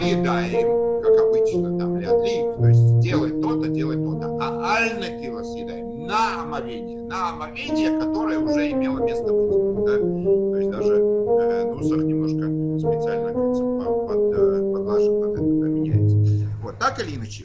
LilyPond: \new Staff \with { instrumentName = "tuba" } { \time 4/4 \tempo 4 = 117 f4 ais4 a4 f4 | ais4 ais,4 dis2 | ais1~ | ais2. dis'4~ |
dis'8 d'8 c'8 ais8 gis8 g8 gis8 f8 | g4 gis4 ais4 dis4~ | dis4 ais4 b4 ais8 gis8 | g4 gis4 dis4 gis,4 | }